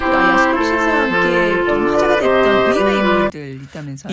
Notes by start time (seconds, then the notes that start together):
0.00 C4 E4 G4 C5
0.54 A3 A4
1.08 F3 F4
1.66 D3 D5
1.95 B4
2.19 C3 G4 C5 D#5
2.74 G3 B4 D5
3.01 F4